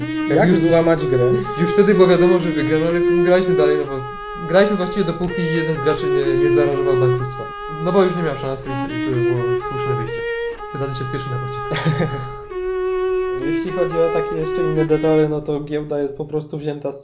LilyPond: \new Staff \with { instrumentName = "viola" } { \time 4/4 \tempo 4 = 125 dis'4 e'4 fis'4 gis'4 | fis'8 f'8 dis'4 f'4 fis'4 | gis'2. ais'4 | gis'8 fis'8 f'4 fis'4 gis'4~ |
gis'2 cis'8 dis'8 f'8 fis'8 | gis'4 ais'4 gis'2~ | gis'2 fis'2 | e'8 fis'8 gis'4 fis'8. e'16 dis'4 | }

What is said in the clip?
Jak, już, złamać grę? już wtedy było wiadomo, że wygra, no ale graliśmy dalej, no bo graliśmy właściwie dopóki jeden z graczy nie, nie zaaranżował bankructwa. No bo już nie miał szansy i to, i to było słuszne wyjście. Poza tym się spieszył na pociąg. Jeśli chodzi o takie jeszcze inne detale, no to giełda jest po prostu wzięta z